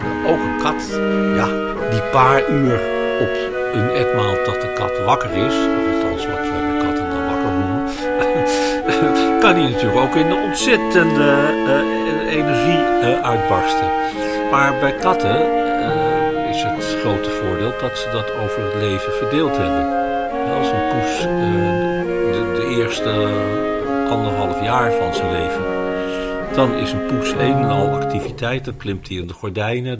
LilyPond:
<<
  \new Staff \with { instrumentName = "flute" } { \time 4/4 \tempo 4 = 68 gis'4 dis''4 e''2 | dis''2 e''4 fis''4~ | fis''4 gis''4 fis''4 gis''4 | a''2 f''4 g''4 |
gis''4 f''4 g''8 f''8 dis''4~ | dis''2 f''4 fis''4 | gis''4 cis''4 dis''4 f''4~ | f''4 dis''2 f''4 | }
  \new Staff \with { instrumentName = "clarinet" } { \time 4/4 dis'4 ais'4 b'4 cis''4 | b'2 a'2~ | a'4 b'4 a'4 b'4 | cis''2 d''4 ais'4 |
c''4 ais'2 c''4~ | c''2 cis''8 c''8 cis''4 | c''4 ais'4 gis'2 | ais'2 gis'2 | }
  \new Staff \with { instrumentName = "viola" } { \time 4/4 b4 dis'4 gis'4 fis'4~ | fis'2 e'4 d'4 | cis'4 d'4 e'4 d'4 | e'2 f'4 dis'4~ |
dis'4 d'4 dis'2 | gis'2. cis'8 dis'8 | f'2 dis'4 cis'4~ | cis'2 c'4 gis4 | }
  \new Staff \with { instrumentName = "double bass" } { \time 4/4 gis4 g4 gis4 ais4 | b2 cis'4 d'4 | cis'4 b4 cis'4 b4 | a2 d'4 dis'4 |
gis4 ais4 dis4 gis4~ | gis2 cis'4 ais4 | f4 ais4 c'4 cis'8 c'8 | ais8 gis8 fis4 gis4 cis4 | }
>>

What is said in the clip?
ook een kat, ja, die paar uur op een etmaal dat een kat wakker is, of althans wat wij bij katten dan wakker noemen, kan hij natuurlijk ook in de ontzettende energie uitbarsten. Maar bij katten uh, is het grote voordeel dat ze dat over het leven verdeeld hebben. als een poes uh, de, de, eerste anderhalf jaar van zijn leven. Dan is een poes een en al activiteit. Dan klimt hij in de gordijnen.